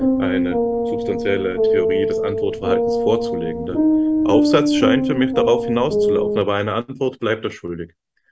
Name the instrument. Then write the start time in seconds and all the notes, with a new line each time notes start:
tuba
0.00 C4
0.50 A#3
1.54 A3
2.63 A#3
3.75 D#4
4.29 D4
4.80 C4
5.33 A#3
5.89 G#3